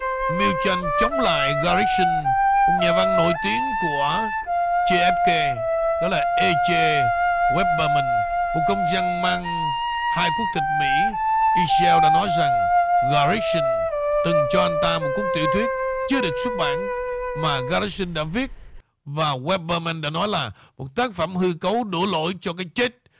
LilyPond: \new Staff \with { instrumentName = "flute" } { \time 4/4 \tempo 4 = 108 c''4. d''8 e''4 fis''4 | g''4 e''4 a''2 | f''2 e''4 f''4~ | f''1~ |
f''4 ais''2 g''4 | a''4 g''4 f''2 | e''4 d''2 c''4~ | c''4 b'2. | }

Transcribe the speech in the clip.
Milchan chống lại Garrison, một nhà văn nổi tiếng của JFK đó là E.J. Webberman một công dân mang hai quốc tịch Mỹ, Israel đã nói rằng Garrison từng cho anh ta một cuốn tiểu thuyết chưa được xuất bản mà Garrison đã viết và Webberman đã nói là một tác phẩm hư cấu đổ lỗi cho cái chết